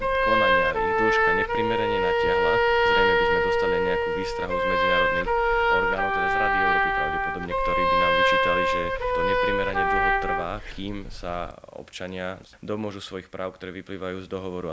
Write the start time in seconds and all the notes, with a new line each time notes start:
0.00 C5
0.74 A4
1.48 A#4
4.49 C5
5.25 A#4
5.96 G4
7.49 C5
9.00 B4
9.73 G4